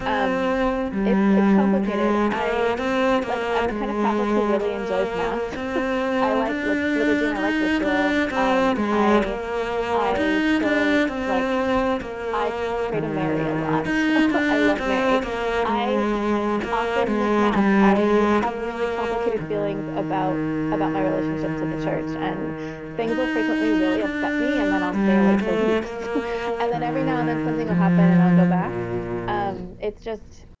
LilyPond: \new Staff \with { instrumentName = "cello" } { \time 4/4 \tempo 4 = 65 c'4 g4 gis8 ais8 c'8 ais8 | gis4 ais4 c'4 d'4 | dis'8 d'8 c'8 gis8 ais4 dis'8 d'8 | c'4 ais4 dis4 dis'8 d'8 |
c'8 ais8 gis4 ais8 gis8 g8 gis8 | ais4 dis2.~ | dis4 dis'4 d'4 g8 a8 | ais4 dis4 f4 ais,4 | }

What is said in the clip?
Um, it's it's complicated. I like I'm the kind of Catholic who really enjoys mass. I like lit- liturgy and I like ritual. Um, I I still like I pray to Mary a lot. I love Mary. I often miss mass. I have really complicated feelings about about my relationship to the church and things will frequently really upset me and then I'll stay away for weeks. and then every now and then something will happen and I'll go back. Um, it's just